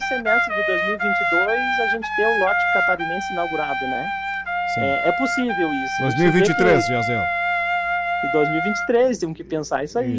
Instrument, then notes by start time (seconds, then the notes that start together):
trumpet
0.00 G5
0.25 F5
0.49 D#5
0.99 F5
1.47 G5
2.01 G#5
2.47 F5
2.98 G5
4.45 F5
5.48 G5
6.46 F5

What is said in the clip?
semestre de 2022, a gente ter o lote catarinense inaugurado, né? Sim. É, é possível isso. 2023, Jazel. Em 2023, temos que pensar isso aí.